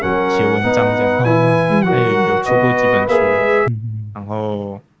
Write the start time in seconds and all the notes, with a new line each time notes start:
0.00 F#3 C#4 A#4 F#5
0.62 B3 D#4 B4
1.24 E3 E4 G#5
1.82 F#3 F#4 A#4 F#5
2.43 B3 B4 D#5
3.07 A#3 G#4 E5
3.36 G#3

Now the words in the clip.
写文章这样。子，嗯，她也有出过几本书，嗯，然后。